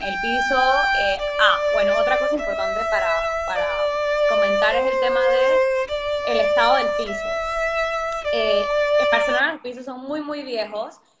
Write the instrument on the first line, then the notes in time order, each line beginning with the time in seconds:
violin
0.00 G5
1.18 D5
2.39 E5
3.55 D5
4.70 C5
5.88 D5
7.07 E5
8.24 D5